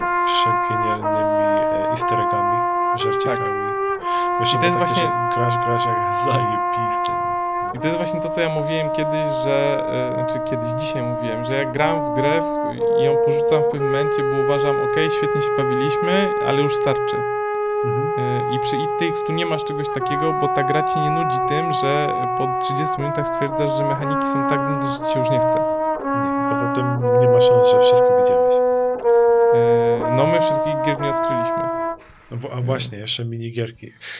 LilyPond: \new Staff \with { instrumentName = "trombone" } { \time 4/4 \tempo 4 = 60 f'4 dis'4 f'4 g'4 | f'2.~ f'8. dis'16~ | dis'2.~ dis'8. d'16~ | d'8. ais4 gis'2~ gis'16~ |
gis'1 | fis'2. e'8 dis'8 | cis'4 dis'4 cis'4 b4~ | b4 ais4 dis'4 e'4 | }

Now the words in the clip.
przegenialnymi e, easter eggami, żarcikami. Tak. Wiesz, I to jest takie, właśnie... grasz, grasz jak zajebiste. No. I to jest właśnie to, co ja mówiłem kiedyś, że, yy, znaczy kiedyś, dzisiaj mówiłem, że jak gram w grę w, i ją porzucam w pewnym momencie, bo uważam, ok, świetnie się bawiliśmy, ale już starczy. Mhm. Yy, I przy It tu nie masz czegoś takiego, bo ta gra ci nie nudzi tym, że po 30 minutach stwierdzasz, że mechaniki są tak nudne, że ci się już nie chce. Nie, poza tym nie ma szans, że wszystko widziałeś. Yy, no my wszystkich gier nie odkryliśmy. No, a właśnie, jeszcze minigierki.